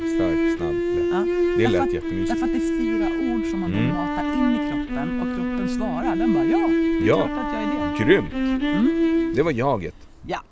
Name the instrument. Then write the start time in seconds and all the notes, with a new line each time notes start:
viola
0.00 E4
0.58 F4
2.02 E4
3.72 D4
4.88 B3
6.02 E4
7.14 D4
8.32 C4
8.60 D4
8.83 E4